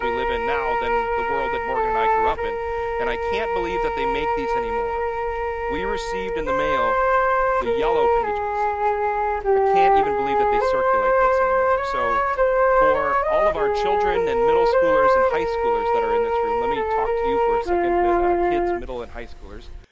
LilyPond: \new Staff \with { instrumentName = "flute" } { \time 4/4 \tempo 4 = 102 ais'2. a'4 | ais'1~ | ais'2. c''4~ | c''4 ais'4 gis'2 |
g'4 gis'4 c''2 | cis''4 c''4 cis''8 dis''8 gis'4 | ais'4 c''4 ais'2~ | ais'8 a'8 ais'4 f'2 | }